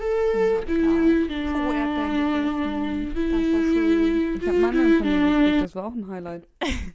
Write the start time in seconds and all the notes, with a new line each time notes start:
0.00 A4
0.68 E4
1.28 D4
3.15 E4
4.40 F4
4.72 E4
5.03 D4